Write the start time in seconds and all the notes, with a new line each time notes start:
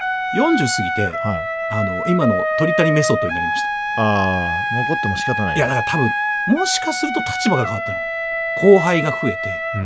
0.00 F#5
1.12 E5
2.20 D#5
3.29 G#5
6.56 F#5
7.64 E5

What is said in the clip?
40過ぎてはい。あの今の鳥谷メソッドになりました。ああもう怒っても仕方ない。いやだから多分もしかすると立場が変わったの。後輩が増えてうん。